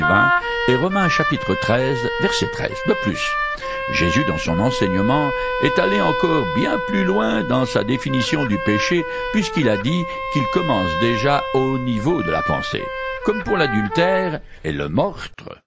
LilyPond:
\new Staff \with { instrumentName = "oboe" } { \time 4/4 \tempo 4 = 134 f'4 ais'4 d''4 c''4 | ais'2 c''4 d''4 | c''2 b'2~ | b'1~ |
b'2 c''8 b'8 c''4 | b'4 a'8 b'8 c''2~ | c''2. d''4~ | d''8 c''4 b'8 g'4 a'4 | }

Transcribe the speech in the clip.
20 et Romains chapitre 13 verset 13. De plus, Jésus dans son enseignement est allé encore bien plus loin dans sa définition du péché puisqu'il a dit qu'il commence déjà au niveau de la pensée. Comme pour l'adultère, et le meurtre,